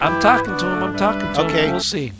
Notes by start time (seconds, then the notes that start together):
0.00 E3 E4 G4 B4
0.44 B3 D4 F#4 D5
0.69 A3
0.91 G3 B4 E5
1.37 A3 C#4 A4
1.58 G4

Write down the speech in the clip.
I'm talking to him. I'm talking to Okay. him. We'll see.